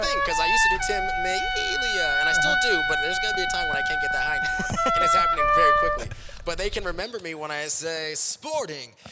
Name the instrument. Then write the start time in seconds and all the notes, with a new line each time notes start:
oboe
0.00 C#5
0.29 A5
0.79 F#5
4.75 E5
5.37 D5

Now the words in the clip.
Right. thing? Because I used to do Tim Melia, and I still do, but there's going to be a time when I can't get that high anymore. and it's happening very quickly. But they can remember me when I say Sporting